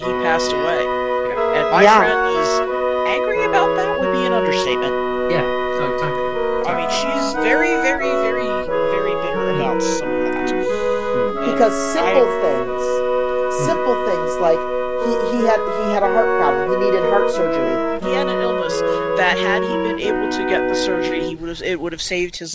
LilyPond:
<<
  \new Staff \with { instrumentName = "clarinet" } { \time 4/4 \tempo 4 = 90 dis''2 e''4 fis''8 e''8 | dis''4 cis''2 dis''4~ | dis''2 e''4 fis''4 | e''8 dis''8 cis''4. b'4.~ |
b'4 e''2 dis''4~ | dis''2.~ dis''8 e''8 | fis''4 dis''4 e''4 dis''4 | cis''2 b'2 | }
  \new Staff \with { instrumentName = "flute" } { \time 4/4 b'2. cis''4 | b'2 ais'4 b'4~ | b'2.~ b'8 ais'8 | b'4. gis'8 ais'4 fis'4 |
b'4 cis''2 b'4~ | b'1 | cis''4 b'4. ais'8 b'4~ | b'4 ais'4 fis'2 | }
  \new Staff \with { instrumentName = "clarinet" } { \time 4/4 fis'2 gis'4 fis'4~ | fis'4 gis'4 fis'2~ | fis'2 b8 cis'8 dis'8 e'8 | fis'4 gis'4 fis'8 e'8 dis'4 |
gis'2 fis'2~ | fis'2. gis'4 | fis'2 e'4 fis'4 | gis'4 fis'8 e'8 dis'2 | }
  \new Staff \with { instrumentName = "bassoon" } { \time 4/4 b,4 b4 ais8 gis8 ais4 | b4 e4 fis4 b,4~ | b,4 b8 ais8 gis4 dis4 | cis8 b,8 e4 fis4 b,4 |
gis4 cis'4 ais4 b4~ | b2~ b8 ais8 gis4 | ais4 b8 ais8 gis4 fis4 | e4 fis4 b,2 | }
>>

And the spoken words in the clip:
he Yeah, passed yeah. away. Yeah. And my Yeah. friend is angry about that would be an understatement. Yeah. No, exactly. I mean, she's very, very, very, very bitter about some of that. Hmm. Hmm. Because simple I- things, simple things like he, he had he had a heart problem. He needed heart surgery. he had an illness that had he been able to get the surgery he would have it would have saved his